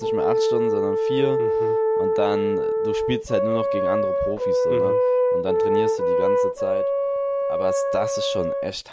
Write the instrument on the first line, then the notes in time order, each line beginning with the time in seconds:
horn
0.00 A4
3.27 C#5
4.37 B4
5.45 A4
5.98 B4
6.56 C#5